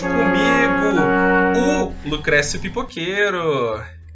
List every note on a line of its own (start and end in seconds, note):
0.00 0.94 F3
0.00 1.88 C#4
0.00 0.94 G#4
0.00 0.94 C#5
0.94 1.89 F#3
0.94 1.88 F#4
0.94 1.88 A#4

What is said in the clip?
Comigo, o Lucrécio Pipoqueiro.